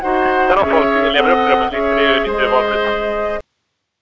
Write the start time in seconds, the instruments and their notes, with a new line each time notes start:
0.00 bassoon D#4, clarinet F#4, oboe C5, flute F#5
0.57 bassoon C#4, clarinet G#4, oboe C#5, flute E5
1.13 bassoon C4, clarinet A4, oboe D#5, flute F#5
1.70 bassoon C#4, clarinet G#4, oboe C#5, flute E5
2.25 bassoon G#3, oboe C5, flute D#5